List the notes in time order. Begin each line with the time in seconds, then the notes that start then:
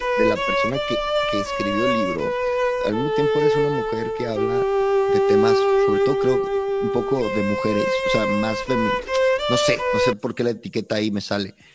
0.00 B4
0.35 C#5
0.73 D5
1.45 C#5
2.19 B4
2.91 A4
4.34 G4
7.21 C5
8.65 B4
9.07 C5
9.38 D5
9.78 B4